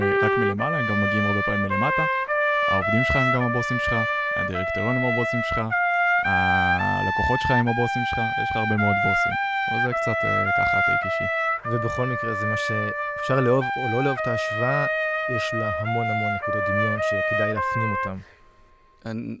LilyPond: \new Staff \with { instrumentName = "trumpet" } { \time 4/4 \tempo 4 = 106 g'4 d''2 c''4 | d''4 e''4 d''2 | e''2 f''4 g''4 | a''4. g''2 f''8~ |
f''8 g''4 e''4 f''4 e''8~ | e''8 d''2.~ d''8 | g''4 dis''2. | f''4 d''4 dis''4 c''4 | }